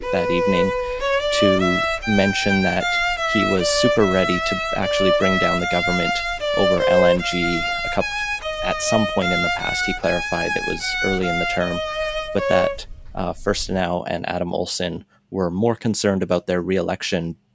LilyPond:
\new Staff \with { instrumentName = "violin" } { \time 4/4 \tempo 4 = 150 b'2~ b'8 cis''8 d''4 | e''4 g''2 f''4 | e''4 d''4 e''2 | d''4 e''4 f''2 |
d''4 c''4 f''2 | gis''4 dis''2 f''4 | fis''4 gis''2 fis''4 | f''4 dis''2 cis''4 | }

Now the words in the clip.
that evening to mention that he was super ready to actually bring down the government over LNG a couple at some point in the past, he clarified it was early in the term, but that uh, Furstenau and Adam Olsen were more concerned about their reelection